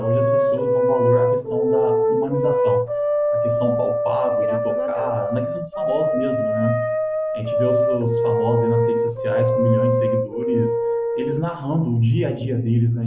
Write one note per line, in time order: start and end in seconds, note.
0.00 0.57 C#5
0.57 1.42 B4
1.44 2.29 A4
2.29 2.86 B4
2.86 5.72 D5
5.72 7.44 D#5
7.44 8.01 D5
8.01 9.15 A#4
9.15 10.29 C5
10.32 11.46 A#4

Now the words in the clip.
Hoje as pessoas dão valor à questão da humanização, a questão palpável, Graças de tocar, na questão dos famosos mesmo, né? A gente vê os, os famosos aí nas redes sociais com milhões de seguidores, eles narrando o dia a dia deles, né?